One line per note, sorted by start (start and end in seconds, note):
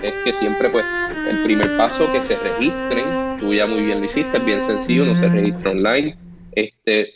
0.00 0.73 G4
0.73 1.11 F4
1.13 1.50 D#4
1.50 1.88 D4
1.89 2.26 C4
2.26 2.63 A#3
2.64 3.39 C4
3.39 4.12 A#3
4.12 4.86 C4
4.86 5.61 F3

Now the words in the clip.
es que siempre, pues, el primer paso que se registren, tú ya muy bien lo hiciste, es bien sencillo, uno se registra online. Este,